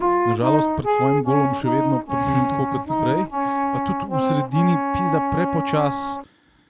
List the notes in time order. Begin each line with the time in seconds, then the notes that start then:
0.00 F4
0.40 D#4
0.83 G#4
1.22 C#4
1.62 D#4
2.05 C#4
2.86 D#4
3.27 C#4
4.07 C4
4.49 C#4